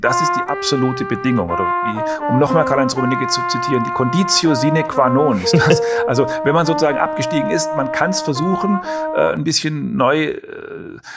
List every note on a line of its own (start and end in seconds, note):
0.04 0.46 F4
0.46 1.45 G4
1.49 1.95 F4
1.95 2.20 D#4
2.20 2.44 D4
2.46 2.95 C4
2.96 4.44 F4
4.45 4.91 D#4
4.91 5.40 C4
5.40 6.12 A#3
6.12 6.61 D#4
6.62 6.87 D4
6.88 8.35 D#4
8.35 8.84 F4
8.84 9.33 D#4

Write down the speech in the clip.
Das ist die absolute Bedingung. Oder wie, um nochmal Karl-Heinz Rummenigge zu zitieren, die Conditio sine qua non ist das. also wenn man sozusagen abgestiegen ist, man kann es versuchen, äh, ein bisschen neu, äh,